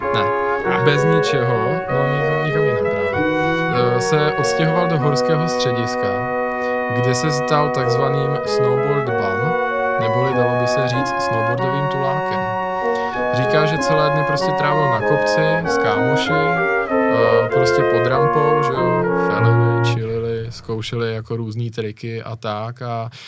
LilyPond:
<<
  \new Staff \with { instrumentName = "trumpet" } { \time 4/4 \tempo 4 = 96 cis''2. dis''4~ | dis''8 e''8 fis''4 cis''2 | dis''1~ | dis''2 e''8 fis''4. |
b''8 gis''2 ais''4.~ | ais''4 gis''2 ais''4 | gis''4 fis''4 f''4 dis''4 | f''8 dis''8 cis''4 c''8 ais'4. | }
  \new Staff \with { instrumentName = "horn" } { \time 4/4 gis'4 ais'8 b'8 cis''2 | b'2 ais'4 cis''4 | b'1~ | b'2~ b'8 cis''8 b'8 cis''8~ |
cis''8 dis''4 cis''2~ cis''8~ | cis''4 dis''4 cis''2 | c''4 ais'4 gis'8 ais'8 c''4 | f'4 ais'4 a'4 f'4 | }
  \new Staff \with { instrumentName = "trombone" } { \time 4/4 f'4 fis'2. | gis'4 fis'2.~ | fis'1~ | fis'4. gis'4 fis'4.~ |
fis'4. f'4 fis'4.~ | fis'2 f'4 fis'8 f'8 | dis'4 cis'8 dis'8 f'8 g'8 a'8 ais'8 | c''4 f'4 dis'8 cis'4. | }
  \new Staff \with { instrumentName = "tuba" } { \time 4/4 cis'4 fis8 gis8 ais8 fis8 b8 ais8 | gis4 dis8 e8 fis4 ais4 | b1~ | b8 ais4 gis4 ais4.~ |
ais8 b4 cis'4 fis4.~ | fis8 ais8 b8 gis8 cis'4 fis4 | gis4 ais8 c'8 cis'4 c'8 ais8 | a4 ais4 f4 ais,4 | }
>>